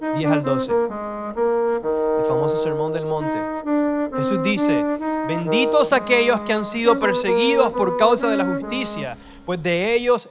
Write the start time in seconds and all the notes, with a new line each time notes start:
0.00 D#4
0.22 D4
0.43 C4
0.68 A#3
0.88 G#3
1.35 A#3
1.81 D#3
3.19 D#4
3.64 D4
4.11 C4
4.55 D4
4.99 D#4
5.44 D#3
5.89 G#3
6.84 C#4
6.99 B3
7.25 A#3
7.72 B3
8.17 C#4
8.61 G#3